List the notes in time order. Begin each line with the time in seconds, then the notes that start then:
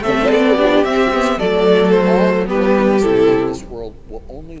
0.00 A3 C4 A4 E5
0.30 B3 D5
0.56 D4 G4
0.84 C4 E5
1.12 B3
1.38 F#3 A3 A4 D5
1.90 C5
2.46 G3 B3 G4 B4
3.01 C3 E4 A4